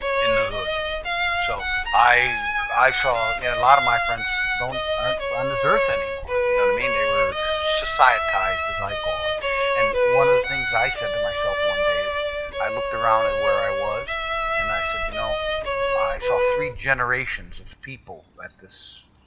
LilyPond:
\new Staff \with { instrumentName = "violin" } { \time 4/4 \tempo 4 = 115 cis''4 dis''4 f''4 fis''8 ais''8 | gis''4. fis''8 f''8 dis''8 f''4 | fis''4 dis''4 cis''2 | b'4 cis''4 dis''4 e''4~ |
e''4 dis''4 cis''4 b'4 | fis''4 d''2. | cis''2. e''4~ | e''4 dis''4 cis''4 b'4 | }